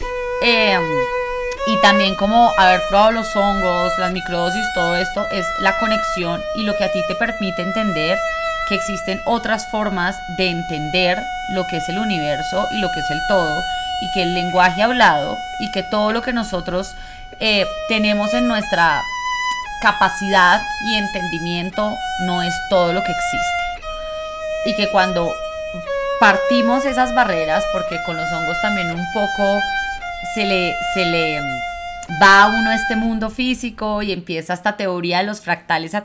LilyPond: \new Staff \with { instrumentName = "violin" } { \time 4/4 \tempo 4 = 58 b'4. cis''8 dis''4 e''4 | fis''4 e''4 dis''4 e''4~ | e''4 fis''2.~ | fis''1~ |
fis''4 dis''4 gis''16 b''8. gis''4~ | gis''4 fis''4 f''4 dis''4~ | dis''4 cis''4 dis''4 f''4 | g''4 f''2 g''4 | }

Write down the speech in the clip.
Em, y también como haber probado los hongos, las microdosis, todo esto es la conexión y lo que a ti te permite entender que existen otras formas de entender lo que es el universo y lo que es el todo y que el lenguaje hablado y que todo lo que nosotros eh, tenemos en nuestra capacidad y entendimiento no es todo lo que existe. Y que cuando partimos esas barreras, porque con los hongos también un poco se le, se le va a uno a este mundo físico y empieza esta teoría de los fractales a